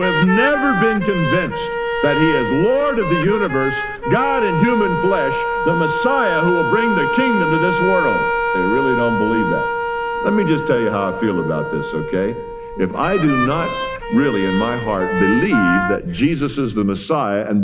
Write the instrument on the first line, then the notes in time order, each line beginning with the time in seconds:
oboe
0.00 A#4
0.26 A4
0.51 G4
1.00 C5
1.50 A#4
3.00 C5
3.27 A#4
3.47 G#4
4.01 A#4
13.01 D#5
13.26 D5
13.49 C5
14.00 A#4
14.99 A4
15.49 F4